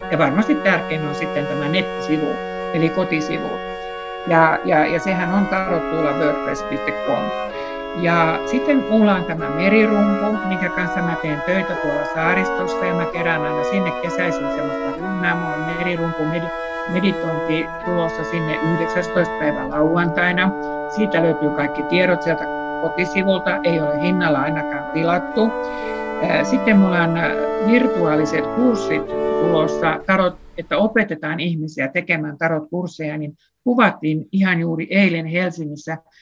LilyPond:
<<
  \new Staff \with { instrumentName = "clarinet" } { \time 4/4 \tempo 4 = 64 cis''1~ | cis''4 fis''4 e''4 dis''4 | cis''2 e''4 fis''4 | gis''4 fis''8 e''8 dis''4 e''4 |
fis''4 gis''2 a''4~ | a''4 fis''2.~ | fis''1 | e''2. d''4 | }
  \new Staff \with { instrumentName = "viola" } { \time 4/4 ais'1~ | ais'4. c''8 cis''4 c''4 | gis'2 cis''4. b'8~ | b'4 cis''4 b'4. ais'8 |
b'2. cis''4~ | cis''4 a'2.~ | a'2. b'4~ | b'4 a'4. g'8 fis'4 | }
  \new Staff \with { instrumentName = "trombone" } { \time 4/4 fis'1~ | fis'2 gis'4. fis'8 | e'2 gis'4 fis'4 | e'8 dis'8 cis'4 fis'4 e'4 |
fis'4 e'2.~ | e'4 d'2.~ | d'1~ | d'2 cis'4 a4 | }
  \new Staff \with { instrumentName = "bassoon" } { \time 4/4 fis1 | fis'8 f'8 dis'4 cis'4 gis4 | cis2 cis'4 dis'4 | e'4 ais4 b4 cis'4 |
dis'4 e'4 e4 a4~ | a4 d2.~ | d4 d'4. cis'8 b8 a8 | g8 e8 a4 a,4 d4 | }
>>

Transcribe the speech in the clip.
Ja varmasti tärkein on sitten tämä nettisivu, eli kotisivut. Ja, ja, ja sehän on tarottuulla wordpress.com. Ja sitten mulla on tämä merirumpu, minkä kanssa mä teen töitä tuolla saaristossa ja mä kerään aina sinne kesäisin semmoista ryhmää. Mulla on merirumpu meditointi tulossa sinne 19. päivä lauantaina. Siitä löytyy kaikki tiedot sieltä kotisivulta, ei ole hinnalla ainakaan tilattu. Sitten mulla on virtuaaliset kurssit tulossa, tarot, että opetetaan ihmisiä tekemään tarot-kursseja, niin kuvattiin ihan juuri eilen Helsingissä